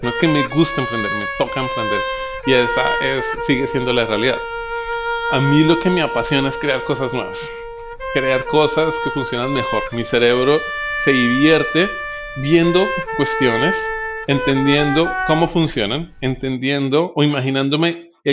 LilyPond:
\new Staff \with { instrumentName = "oboe" } { \time 4/4 \tempo 4 = 124 ais'8 c''8 cis''2 c''4~ | c''4 ais'4. a'8 ais'4~ | ais'1~ | ais'1~ |
ais'8 c''4 ais'2 c''8~ | c''8 d''2.~ d''8~ | d''2 c''4 a'4~ | a'4. b'8 a'8 g'8 fis'4 | }